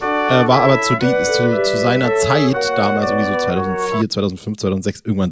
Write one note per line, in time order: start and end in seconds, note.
0.00 0.51 D4
0.00 0.51 F#4
0.00 0.99 A4
0.00 0.51 D5
0.51 1.00 C#4
0.51 1.01 E4
0.51 0.99 E5
0.99 1.25 B3
0.99 2.01 B4
0.99 2.01 D5
0.99 1.49 F#5
1.27 1.52 A3
1.51 2.02 G3
1.51 2.52 E5
2.02 2.52 A3
2.02 2.26 A4
2.02 3.30 C#5
2.26 2.51 G#4
2.52 3.03 A#3
2.52 3.91 F#4
2.52 3.00 F#5
3.00 3.53 B3
3.00 3.51 D5
3.30 3.55 B4
3.53 4.02 F#3
3.53 4.02 A#4
3.53 4.02 C#5
3.91 4.02 E4